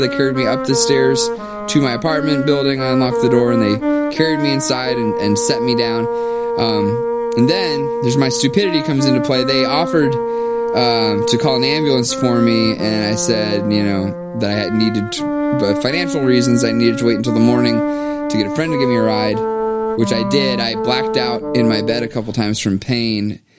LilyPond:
\new Staff \with { instrumentName = "bassoon" } { \time 4/4 \tempo 4 = 87 cis'8 c'8 ais4 gis4 cis'4 | c'8 ais8 c'8 d'8 dis'4 ais4~ | ais1~ | ais8 dis'8 d'8 c'4 ais4.~ |
ais4. c'4 f4.~ | f4 f'4 d'4 cis'4~ | cis'4 d'2 b4 | a4 g4 a4 d4 | }